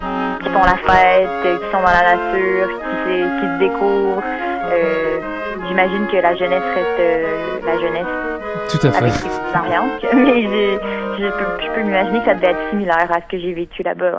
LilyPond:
<<
  \new Staff \with { instrumentName = "flute" } { \time 4/4 \tempo 4 = 150 gis'4 cis''4 dis''4 f''4 | dis''4 f''4 cis''4 dis''4 | f''2 fis''4 f''4 | dis''2 cis''4. dis''8 |
f''4 fis''8 f''8 dis''4 cis''4 | dis''2 f''4 fis''4~ | fis''4 f''4 dis''4. c''8 | d''4 dis''8. f''4~ f''16 dis''4 | }
  \new Staff \with { instrumentName = "oboe" } { \time 4/4 dis'4 gis'4 ais'8 c''8 cis''4 | c''2 ais'4 gis'4~ | gis'4 ais'4. gis'4 cis''8~ | cis''4 c''4 gis'2 |
cis''2 b'4 ais'8 gis'8 | fis'4 b'2 ais'4 | c''4 d''4 dis''4 dis'4 | f'4 g'8. gis'16 ais'8. gis'16 g'4 | }
  \new Staff \with { instrumentName = "clarinet" } { \time 4/4 c'4 cis'4 fis'4 gis'4~ | gis'4 f'2 dis'4 | cis'2~ cis'8 dis'8 f'8 gis'8 | ais'8 fis'8 dis'8 gis'16 fis'16 f'4. fis'8 |
gis'4 ais'4 gis'8 fis'8 f'4 | dis'4 gis'2 fis'8 f'8 | dis'4 ais'8 gis'8 fis'8 gis'8 ais'4 | gis'4 ais8 dis'4 d'8 dis'4 | }
  \new Staff \with { instrumentName = "bassoon" } { \time 4/4 fis4 f4 dis4 cis4 | gis4 a4 ais4 c'4 | cis'4 ais4. c'8 cis'8 f8 | fis8 dis8 gis4 cis2 |
cis'8 c'8 ais4 gis4 ais4 | b8 ais8 gis4 d'4 dis'4 | a4 ais4 b4 g4 | gis8 f8 dis4 ais,4 dis4 | }
>>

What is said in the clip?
qui font la fête, qui sont dans la nature, qui, qui se découvrent. Euh, j'imagine que la jeunesse reste euh, la jeunesse tout à fait. Avec ses variantes. Mais je peux, m'imaginer que ça devait être similaire à ce que j'ai vécu là-bas.